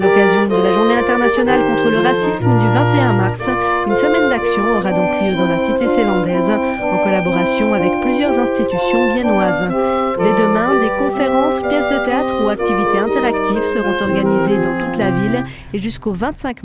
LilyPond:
<<
  \new Staff \with { instrumentName = "oboe" } { \time 4/4 \tempo 4 = 124 d''4 dis''4 d''4 c''4~ | c''4 ais'2 d''4 | f''4 d''4 g''2 | f''4 g''2.~ |
g''2 a''4 g''8 f''8 | e''4 d''2 e''4 | f''4 dis''4 d''4 dis''8 d''8 | c''4. ais'8 gis'4 g'4 | }
  \new Staff \with { instrumentName = "horn" } { \time 4/4 ais'4 c''4. ais'4. | a'4 f'2 ais'4 | c''4 ais'4 d''4 c''4~ | c''8 b'8 c''4 d''4 c''4~ |
c''8 b'8 c''2 d''4 | c''2 b'4 c''4 | d''4 c''4 ais'2~ | ais'8 gis'8 g'4. f'4 e'8 | }
  \new Staff \with { instrumentName = "saxophone" } { \time 4/4 g'4 f'4. g'16 gis'16 g'4 | f'8 dis'8 d'2 f'4~ | f'2 d'4 e'4 | f'4 e'4 d'4 e'4 |
f'4 g'4 f'4 d'4 | g'4 a'4 g'2~ | g'2 f'4 dis'4~ | dis'8 f'8 c'2. | }
  \new Staff \with { instrumentName = "tuba" } { \time 4/4 g4 a4 ais4 dis4 | f4 ais,2 ais4 | a4 ais4 b4 c'4 | d'4 c'4 b4 c'4 |
d'4 e'4 f'4 b4 | c'4 f4 g4 c'4 | b4 c'4 ais8 gis8 g4 | gis4 e4 f4 c4 | }
>>